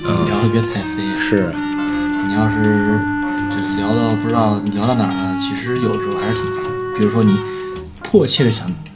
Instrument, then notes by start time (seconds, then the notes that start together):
clarinet
0.00 F4
0.77 D#4
1.50 D4
4.89 C#4
5.63 F#4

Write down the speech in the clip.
聊的别太飞。是。你要是就是聊到不知道聊到哪儿了，其实有的时候还是挺烦。比如说你迫切的想